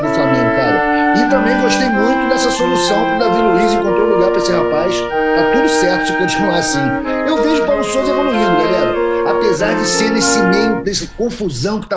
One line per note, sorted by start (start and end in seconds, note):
0.00 0.63 C#4
0.00 0.64 E4
0.00 1.29 A4
0.00 0.64 E5
0.63 1.27 D4
0.63 1.92 D4
0.63 1.27 F#5
1.27 1.91 G3
1.27 1.91 B4
1.27 2.55 G5
1.91 2.56 C4
1.91 2.57 E4
1.91 3.83 C5
2.55 3.22 F3
2.55 2.89 F4
2.55 2.87 A5
2.87 3.19 E4
2.87 3.18 G5
3.18 3.84 A3
3.18 5.11 F4
3.18 3.82 F5
3.84 4.45 A#3
3.84 7.03 A#4
3.84 5.09 D5
4.45 5.09 A#2
5.09 6.38 D#3
5.09 7.66 D#4
5.09 7.00 G5
6.38 6.70 D#4
6.71 7.03 C#4
7.03 7.34 C4
7.03 7.34 G#4
7.03 8.32 D#5
7.34 7.66 A#3
7.34 7.66 A#4
7.66 8.30 G#3
7.66 7.97 G#4
7.66 9.25 C5
7.97 8.29 F#4
8.31 8.94 A3
8.31 9.56 F4
8.31 8.62 F5
8.62 8.93 D#5
8.93 9.58 A#3
8.93 9.57 C#5
9.25 9.57 A#4
9.56 10.22 F3
9.56 9.88 D#4
9.56 10.19 A4
9.56 9.89 C5
9.91 10.87 C#4
9.91 10.87 A#4
10.19 10.86 A#2
10.19 10.83 F4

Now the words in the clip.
do Flamengo, cara. E também gostei muito dessa solução para o Davi Luiz, encontrou lugar para esse rapaz Tá tudo certo se continuar assim. Eu vejo o Paulo Souza evoluindo, galera. Apesar de ser nesse meio dessa confusão que está